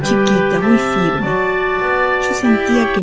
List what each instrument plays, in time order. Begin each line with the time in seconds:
0.00 double bass G3, clarinet G4 G5, oboe B4
0.60 double bass C4, oboe E5, clarinet A5
1.20 double bass F#3, clarinet F#4, oboe D5
1.81 double bass B3
2.41 double bass E4, clarinet G4 G5
2.72 oboe C#5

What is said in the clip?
chiquita, muy firme. Yo sentía que